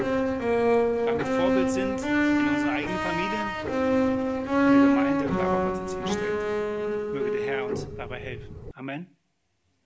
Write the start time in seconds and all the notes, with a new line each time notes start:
0.00 C4
0.40 A#3
1.22 C4
2.02 D4
2.85 D#4
3.67 C4
4.46 C#4
5.29 F#3
6.08 G#3